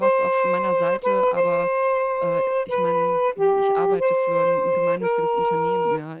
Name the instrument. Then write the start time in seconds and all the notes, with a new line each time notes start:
saxophone
0.00 C5
1.02 B4
1.34 C5
2.68 B4
3.35 G4
3.98 C5
5.00 A#4